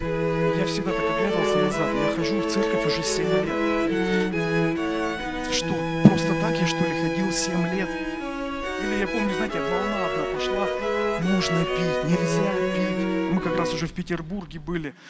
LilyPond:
<<
  \new Staff \with { instrumentName = "violin" } { \time 4/4 \tempo 4 = 139 b'2 cis''4 d''4 | e''8 d''8 cis''2~ cis''8 d''8 | e''4 fis''4 gis''4 fis''4~ | fis''4 gis''2.~ |
gis''1 | fis''4 gis''8 fis''8 e''2 | dis''4 e''4 fis''8 e''8 dis''4 | cis''2. b'4 | }
  \new Staff \with { instrumentName = "violin" } { \time 4/4 gis'2 a'2 | b'4 a'2. | b'4 a'4 gis'4 cis''4 | b'1~ |
b'2. cis''4~ | cis''8 b'4. cis''2 | b'2 cis''4. b'8~ | b'2 ais'4 fis'4 | }
  \new Staff \with { instrumentName = "viola" } { \time 4/4 e'2. fis'4 | e'2. fis'4 | e'4. dis'8 e'2 | dis'4 e'2.~ |
e'1 | fis'4 e'8 fis'8 gis'4 fis'4~ | fis'4 gis'4 fis'2 | gis'4 fis'8 dis'8 e'4 dis'4 | }
  \new Staff \with { instrumentName = "cello" } { \time 4/4 e2 a4 gis8 fis8 | gis4 a2 gis8 fis8 | gis4 fis4 e4 a4 | b4 e2.~ |
e4 e'4 dis'4 cis'4 | dis'4 e'8 dis'8 cis'8 b8 ais4 | b8 ais8 gis4 ais4 b4 | e4 fis2 b,4 | }
>>